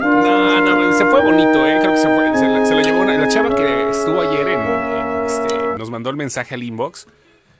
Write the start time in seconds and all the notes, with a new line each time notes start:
0.00 D4 F4 A#4 F5
1.17 D#4 G5
2.31 C4 G#4 G#5
3.47 C#4 E5
4.64 A#3 A#4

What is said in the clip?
Entonces No, no, pudo. se fue bonito, ¿eh? Creo que se fue. Se, la- se lo llevó una. La chava que estuvo ayer en, en, este. Nos mandó el mensaje al inbox.